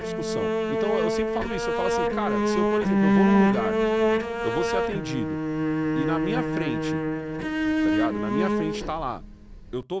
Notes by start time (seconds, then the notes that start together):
0.00 A3
1.43 A#3
2.10 G#3
2.84 G3
3.54 A3
4.20 A#3
4.93 D#3
7.41 D#4
8.10 G#3